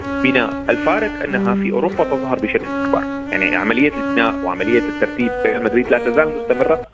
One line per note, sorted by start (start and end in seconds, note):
0.00 0.65 C#4
0.66 1.27 D4
1.27 1.92 G3
1.95 2.60 C4
2.63 3.26 C#4
3.26 3.90 D4
3.90 4.55 C#4
4.56 5.20 D4
5.20 5.85 B3
5.87 6.51 A#3
6.51 6.84 B3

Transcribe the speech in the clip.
بناء. الفارق أنها في أوروبا تظهر بشكل أكبر. يعني عملية البناء وعملية الترتيب ريال مدريد لا تزال مستمرة